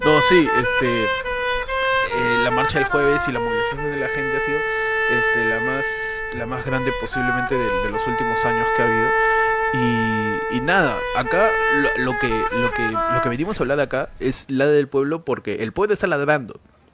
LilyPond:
\new Staff \with { instrumentName = "oboe" } { \time 4/4 \tempo 4 = 144 b'4 a'8 b'8 c''4 b'4 | c''4 ais'4 a'8 g'8 f'4 | ais'4 a'2.~ | a'1 |
b'4 fis'4 b'4 a'4~ | a'1~ | a'2 b'4 a'4~ | a'4 gis'8 a'8 b'8 gis'8 e'4 | }